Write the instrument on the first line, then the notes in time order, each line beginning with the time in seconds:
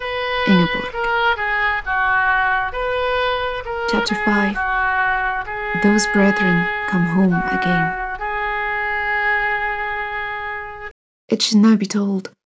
oboe
0.00 B4
0.93 A#4
1.36 G#4
1.85 F#4
2.72 B4
3.65 A#4
4.07 G#4
4.53 F#4
5.45 G#4
7.30 F#4
8.19 G#4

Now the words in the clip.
Ingeborg. Chapter 5 Those brethren come home again. It should now be told